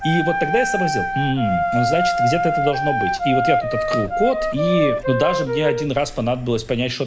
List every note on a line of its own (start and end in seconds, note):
0.00 1.36 G5
1.36 2.72 F5
2.72 3.17 G5
3.19 3.61 F5
3.61 4.06 D#5
4.09 4.31 F5
4.31 4.54 D#5
4.55 5.00 D5
5.03 5.46 C5
5.46 5.91 A#4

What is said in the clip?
И вот тогда я сообразил, ну, значит, где-то это должно быть. И вот я тут открыл код, и ну, даже мне один раз понадобилось понять, что